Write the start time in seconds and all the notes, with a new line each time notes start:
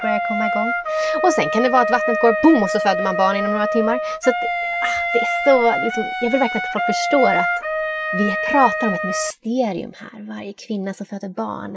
0.00 F5
0.85 D#5
4.23 F5
5.90 F#5
6.76 F5
7.61 D#5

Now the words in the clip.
börjar komma igång. Och sen kan det vara att vattnet går, boom, och så föder man barn inom några timmar. Så att, ah, det är så, liksom, jag vill verkligen att folk förstår att vi pratar om ett mysterium här, varje kvinna som föder barn.